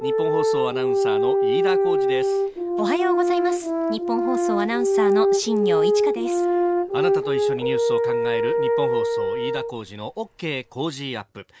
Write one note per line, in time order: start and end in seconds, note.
0.00 0.70 A4
0.70 2.51 G4
2.56 3.61 F4
3.61 3.97 E4
3.97 4.69 F4
4.70 5.42 G4
5.42 6.15 G#4
6.15 6.87 F4
6.88 7.21 G4
7.21 7.57 G#4
7.60 9.77 A#4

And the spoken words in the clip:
日本放送アナウンサーの飯田浩二です。おはようございます。日本放送アナウンサーの新業一華です。あなたと一緒にニュースを考える日本放送飯田浩二の OK 工事アップ。